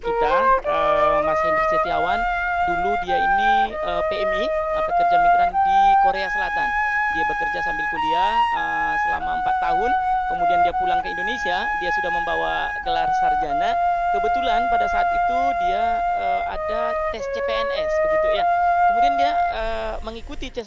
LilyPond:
\new Staff \with { instrumentName = "flute" } { \time 4/4 \tempo 4 = 98 ais'8 c''8 d''4 dis''4 f''4~ | f''4 g''4 dis''2 | f''4 g''4 gis''2~ | gis''4 ais''4 gis''4 fis''4~ |
fis''4 f''8 fis''8 gis''2~ | gis''4 fis''4 f''2~ | f''2. dis''4 | cis''4 dis''4 f''2 | }